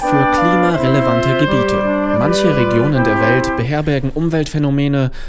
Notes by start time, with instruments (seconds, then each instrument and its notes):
0.00 bassoon B3, clarinet D4, oboe D5, flute G5
0.37 flute F5
0.71 bassoon C4, clarinet E4, oboe C5, flute E5
1.11 clarinet F4
1.45 bassoon G3, clarinet G4, flute D5
1.82 clarinet D4
2.19 clarinet G4, oboe B4
2.54 clarinet F4
2.91 bassoon C3, clarinet E4, oboe G4, flute C5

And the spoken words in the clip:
für klimarelevante Gebiete. Manche Regionen der Welt beherbergen Umweltphänomene,